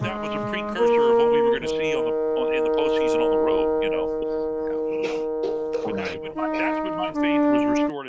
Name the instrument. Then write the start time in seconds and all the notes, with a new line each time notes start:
bassoon
0.00 G#3
0.77 A#3
1.60 D#3
6.34 D#4
7.13 D4